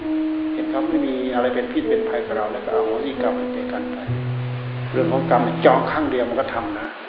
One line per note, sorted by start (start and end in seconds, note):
0.00 0.90 D#4
0.91 1.34 C#4
1.34 1.78 B3
1.84 2.27 A3
2.27 2.69 G#3
2.69 3.13 A3
3.15 4.05 B3
4.07 4.95 B2
4.95 5.84 E3